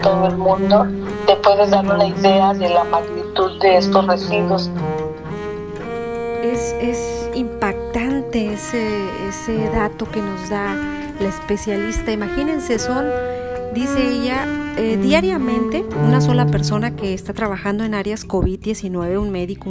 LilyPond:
\new Staff \with { instrumentName = "double bass" } { \time 4/4 \tempo 4 = 113 f4 g4 gis4 g8 f8 | g4 gis2 g4 | f4 dis4 gis4 ais4~ | ais1 |
dis'2 dis4 dis'4 | d'4 dis'4 e'4 f'4 | b2 cis'4 d'4 | g4 a4 d2 | }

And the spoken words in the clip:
todo el mundo, te puedes dar una idea de la magnitud de estos residuos. Es, es impactante ese, ese dato que nos da la especialista. Imagínense, son, dice ella, eh, diariamente una sola persona que está trabajando en áreas COVID-19, un médico,